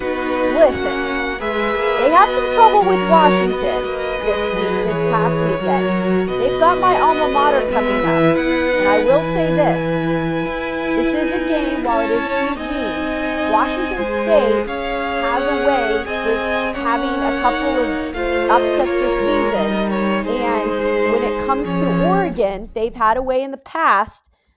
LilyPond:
<<
  \new Staff \with { instrumentName = "violin" } { \time 4/4 \tempo 4 = 86 b'4 fis''4 e''4 dis''4 | cis''4 dis''2 cis''4~ | cis''4 dis''2 e''4 | fis''4 gis''2.~ |
gis''4 a''4 gis''2~ | gis''4 f''4 fis''4 gis''4 | fis''2 f''8 dis''8 cis''4 | dis''8 cis''8 c''2 cis''4 | }
  \new Staff \with { instrumentName = "violin" } { \time 4/4 fis'2 b'2 | ais'4 b'2. | ais'4 b'2.~ | b'1~ |
b'4 cis''4 dis''2 | c''4 cis''2 dis''4 | cis''2 c''4 ais'4~ | ais'4 gis'2. | }
  \new Staff \with { instrumentName = "viola" } { \time 4/4 dis'4 cis'4 gis'4 fis'4~ | fis'2 gis'2 | fis'2. b8 e'8~ | e'8 dis'8 e'2.~ |
e'2 dis'2 | gis'1 | cis'4 dis'4 f'2 | dis'2. cis'4 | }
  \new Staff \with { instrumentName = "cello" } { \time 4/4 b4 ais4 gis8 ais8 b4 | fis4 b8 ais8 gis8 fis8 e4 | fis4 b,4 b8 a8 gis8 e8 | b4 e2 e'4 |
dis'4 cis'4 c'2 | gis4 cis'2 c'4 | ais2 a4 ais8 gis8 | g4 gis2 f4 | }
>>